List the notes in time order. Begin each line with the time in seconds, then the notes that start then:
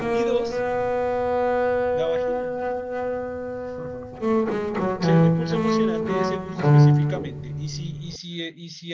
0.00 A#3
0.50 B3
4.21 A3
4.49 G#3
4.78 F#3
5.02 E3
5.54 A3
6.08 F#3
6.62 D3